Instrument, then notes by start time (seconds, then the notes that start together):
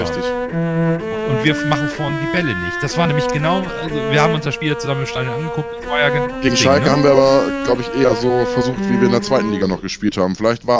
cello
0.00 B3
0.51 E3
1.00 A3
1.46 D4
1.96 E4
2.41 F4
2.90 B3
3.39 C4
3.64 A#3
3.89 A3
4.37 A#3
5.84 B3
6.29 C4
7.27 C#4
7.75 A#3
8.23 B3
8.76 G3
9.20 G#3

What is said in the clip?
richtig. Und wir machen vorne die Bälle nicht. Das war nämlich genau, also wir haben uns das Spiel zusammen im Stadion angeguckt, das war ja genau. Gegen Ding, Schalke ne? haben wir aber, glaube ich, eher so versucht, wie wir in der zweiten Liga noch gespielt haben. Vielleicht war